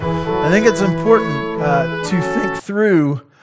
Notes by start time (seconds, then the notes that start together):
0.00 E3 E4 G#4 B4
0.24 F#3 A4
0.50 G#3 B4
0.78 E3
1.04 A3 C#5
1.31 A4
1.55 E3 B4
1.87 G#4
1.99 D4
2.09 F#3 F#4 A4
2.15 C#4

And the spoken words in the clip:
I think it's important uh, to think through